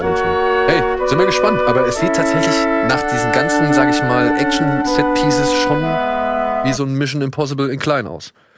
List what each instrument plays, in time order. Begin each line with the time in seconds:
0.00 bassoon A#3, clarinet F#4, oboe C#5, flute F#5
0.97 bassoon B3, oboe B4, flute D5
1.93 bassoon C#4, clarinet E4, oboe A4, flute E5
2.88 bassoon D4, clarinet D4, flute F#5
4.36 bassoon C#4
4.84 bassoon B3, oboe B4
5.77 bassoon G#3, clarinet B3, flute E5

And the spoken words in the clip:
an dem Film. Hey, sind wir gespannt. Aber es sieht tatsächlich nach diesen ganzen, sag ich mal, Action-Set-Pieces schon wie so ein Mission Impossible in klein aus.